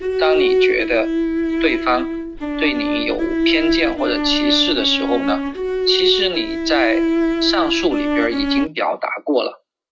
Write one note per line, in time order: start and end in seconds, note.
0.00 0.78 F#4
0.78 2.35 E4
2.40 3.18 D4
3.18 3.97 E4
3.97 4.75 D4
4.75 5.54 C#4
5.54 6.33 F#4
6.33 7.90 E4
7.90 8.30 D4
8.30 8.67 C#4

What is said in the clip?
当你觉得对方对你有偏见或者歧视的时候呢，其实你在上诉里边已经表达过了，